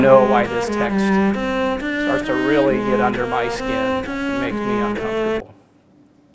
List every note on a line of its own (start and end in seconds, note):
0.00 0.45 G#3
0.45 0.67 A#3
0.67 0.89 G#3
0.89 1.34 G3
1.34 1.79 C4
1.80 2.24 D4
2.24 2.68 D#4
2.68 3.13 G#3
3.16 3.58 A#3
3.58 4.03 C4
4.06 4.50 C#4
4.50 4.95 G#3
4.98 5.40 A3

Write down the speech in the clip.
know why this text starts to really get under my skin and makes me uncomfortable.